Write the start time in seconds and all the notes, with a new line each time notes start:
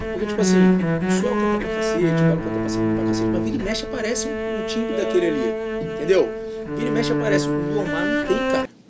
0.00 A3
0.20 G#3
0.39 F#3
0.82 E3
1.01 F#3
1.21 G#3
1.62 A3
2.01 E3
2.38 A2
3.65 A3
6.66 D3
7.86 D4
8.26 C4